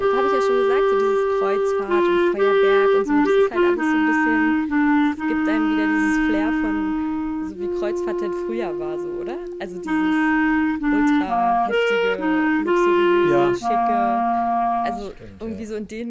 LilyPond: \new Staff \with { instrumentName = "clarinet" } { \time 4/4 \tempo 4 = 128 g'1 | f'4 g'4. d'8 g'8 f'8 | dis'2 d'4 dis'4~ | dis'1 |
f'1~ | f'4 dis'2 d'4 | ais4 ais'4 dis'4 f'4~ | f'4 ais2. | }